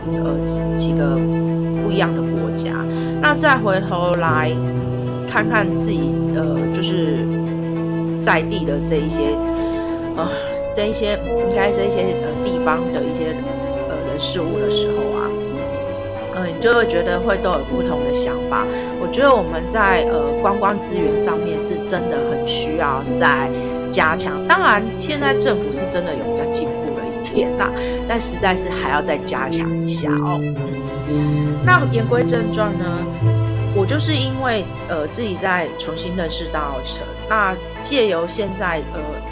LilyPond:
\new Staff \with { instrumentName = "tuba" } { \time 4/4 \tempo 4 = 56 e1 | b,4 e2.~ | e8 e'4 cis'4 ais4 b8~ | b8 cis'4 gis4 cis'4 ais8~ |
ais8 b2 ais4 gis8~ | gis8 ais4 b4 fis4 gis8 | cis'8 ais4 b4 fis4 e8 | d8 cis8 d8 b,8 e4 a,4 | }